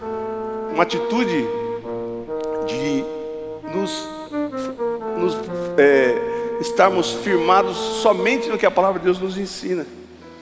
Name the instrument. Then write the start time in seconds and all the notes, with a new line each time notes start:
bassoon
0.00 A3
0.89 A#3
1.82 A#2
2.26 D#3
3.61 D#4
4.30 D4
4.50 C4
4.77 A#3
4.98 A3
5.47 F3
5.89 A#3
6.82 A#2
7.27 A#3
7.72 A3
8.15 A#3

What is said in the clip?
uma atitude de nos, nos é, estarmos firmados somente no que a palavra de Deus nos ensina.